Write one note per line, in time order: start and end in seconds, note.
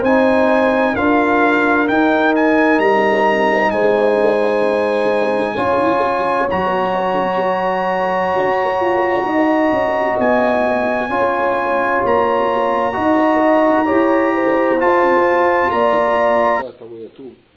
0.00 0.94 C4
0.00 0.96 D#4
0.00 0.92 C5
0.00 0.95 G#5
0.93 1.87 D4
0.93 1.88 F4
0.93 3.70 A#4
0.93 1.87 F5
1.87 2.78 D#4
1.87 5.56 D#4
1.87 2.34 G5
2.35 2.79 G#5
2.78 3.71 G3
2.78 3.70 A#5
3.70 5.56 G#3
3.70 5.54 C5
3.70 6.47 G#5
5.54 6.50 C#4
5.54 6.49 F4
5.54 9.24 C#5
6.49 8.34 F#3
6.49 11.09 F#4
6.49 10.19 A#5
8.34 8.80 F#4
8.80 9.24 F4
9.24 9.70 D#4
9.24 11.09 D#5
9.71 10.17 C#4
10.18 11.09 B3
10.18 12.04 G#5
11.09 12.02 C#4
11.09 12.92 F4
11.09 12.94 C#5
12.04 12.96 A#3
12.04 14.80 A#5
12.92 13.89 D#4
12.92 13.85 F#4
12.92 13.86 D#5
13.85 14.81 E4
13.85 14.78 G4
13.85 14.32 C#5
14.34 15.72 C5
14.79 16.62 F4
14.79 15.71 F4
14.79 15.70 A5
15.70 16.62 A#3
15.70 16.62 D5
15.70 16.62 A#5